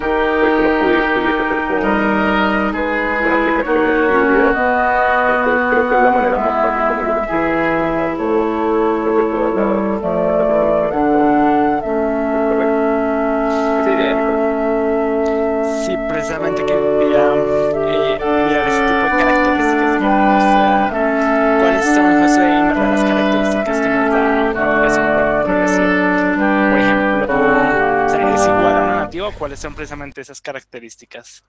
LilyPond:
<<
  \new Staff \with { instrumentName = "flute" } { \time 4/4 \tempo 4 = 66 ais'2 dis''4 b'4 | cis''4 dis''4 fis''4 e''4~ | e''4 cis''2 d''4 | fis''4 e''2.~ |
e''2 d''4. e''8 | fis''2 g''4 e''4 | fis''4 e''2 d''4~ | d''4 b'4 a'8 g'4. | }
  \new Staff \with { instrumentName = "oboe" } { \time 4/4 g'2 ais'4 gis'4 | fis'2. e'4 | gis'4 a'2.~ | a'1~ |
a'1 | d''2 b'4 a'4~ | a'4 b'4 a'8 g'8 fis'4 | a'4 g'4 fis'4 d'4 | }
  \new Staff \with { instrumentName = "clarinet" } { \time 4/4 dis'2.~ dis'8 e'8 | dis'8 cis'8 b2. | e'2. a4 | d'4 cis'2.~ |
cis'2 fis'4. g'8 | a'4 d'2 cis'4 | d'2 cis'4 a4 | d'2 c'8 ais4. | }
  \new Staff \with { instrumentName = "bassoon" } { \time 4/4 dis2 g4 gis4 | ais4 b2 gis4 | e4 a4. g8 f8 e8 | d4 a2.~ |
a2 d2 | d'8 cis'8 b8 a8 g4 a4 | d'4 g4 a4 d4 | fis4 g4 d4 g,4 | }
>>